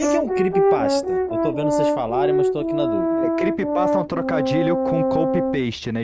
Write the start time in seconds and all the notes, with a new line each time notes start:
0.00 D4
0.27 F#4
0.52 G4
0.77 C#4
1.03 F#4
1.29 E4
1.52 D4
2.09 F#4
2.55 E4
3.58 D4
4.11 C4